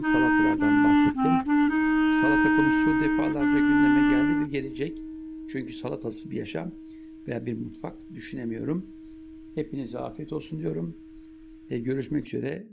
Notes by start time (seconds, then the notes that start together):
0.00 D#4
0.56 D4
1.14 C4
1.45 D4
1.68 D#4
3.36 D4
4.45 D#4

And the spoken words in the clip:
salatalardan bahsettim. Salata konusu defalarca gündeme geldi ve gelecek. Çünkü salatası bir yaşam veya bir mutfak düşünemiyorum. Hepinize afiyet olsun diyorum. E, görüşmek üzere.